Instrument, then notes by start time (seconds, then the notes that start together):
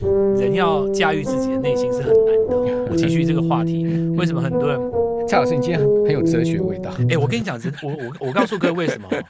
tuba
0.01 G3
1.25 C4
1.63 B3
2.05 A3
2.48 B3
2.88 E3
4.50 B3
4.92 A#3
5.33 B3
5.75 G#3
6.18 E3
6.57 F#3
6.97 B2